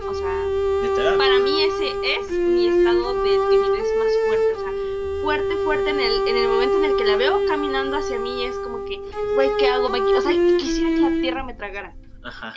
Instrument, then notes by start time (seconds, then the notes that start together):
viola
0.00 G4
2.29 F4
3.03 G4
3.79 A4
4.54 G4
9.12 G#4
9.87 G4
10.25 F4
10.63 E4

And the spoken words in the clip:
O sea, Literal. para mí ese es mi estado de timidez más fuerte, o sea, fuerte, fuerte en el, en el momento en el que la veo caminando hacia mí es como que, güey, ¿qué hago? O sea, quisiera que la tierra me tragara. Ajá.